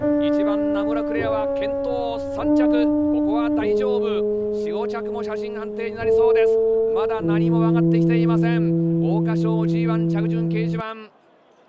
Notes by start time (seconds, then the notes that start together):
0.00 D4
1.20 C#4
2.41 D4
3.59 G#3
6.01 A3
7.20 E3